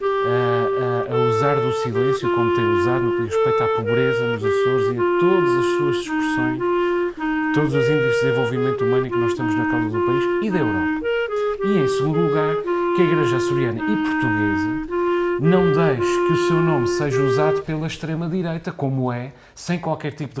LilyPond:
\new Staff \with { instrumentName = "clarinet" } { \time 4/4 \tempo 4 = 109 g'2 a'4. g'8 | f'2 a'4 ais'4 | g'4 f'2 dis'4 | f'4 dis'4 ais'4. gis'8 |
g'8 f'8 dis'4 f'4 dis'4 | ais'8 gis'8 g'4 gis'4 f'4~ | f'4 dis'2 f'4 | g'4 f'2 g'4 | }